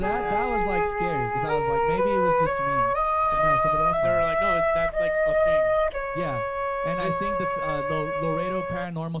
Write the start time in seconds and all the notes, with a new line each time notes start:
0.01 G#4
1.48 A#4
1.97 B4
2.46 C#5
2.94 D#5
3.93 E5
4.92 D#5
5.92 C#5